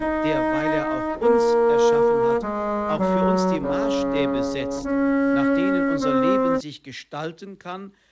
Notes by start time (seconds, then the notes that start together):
0.00 D#4
1.21 A#3
2.41 G#3
2.97 F#3
3.62 C#3
4.83 C#4
6.00 C4